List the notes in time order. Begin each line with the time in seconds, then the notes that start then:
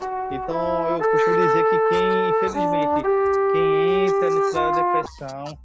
0.00 F#4
0.49 E4
0.99 A4
2.53 D4
3.03 G4
4.54 F4